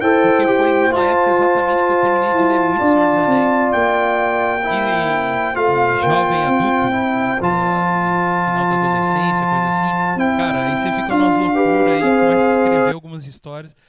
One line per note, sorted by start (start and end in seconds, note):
0.00 0.93 E4
0.00 0.45 A4
0.00 2.78 C5
0.00 0.92 G5
0.45 0.91 G4
0.91 4.60 F4
0.91 2.32 F4
0.91 3.72 A5
2.32 2.78 E4
2.78 3.26 D4
2.78 4.61 D5
3.26 3.72 C4
3.72 5.56 A#3
3.72 5.56 G5
4.61 5.54 E4
4.61 11.53 C5
5.54 6.01 A3
5.54 6.91 F4
5.54 6.02 F5
6.01 6.46 A#3
6.01 7.40 G5
6.46 7.38 C4
6.91 7.37 E4
7.40 10.15 F3
7.40 10.17 F4
7.40 10.19 A5
10.15 11.07 C4
10.15 11.09 E4
10.15 11.10 G5
11.09 12.02 D4
11.09 11.54 F4
11.09 12.92 F5
11.54 12.00 G4
11.54 12.00 B4
12.00 12.92 C4
12.00 12.92 G#4
12.00 12.92 C5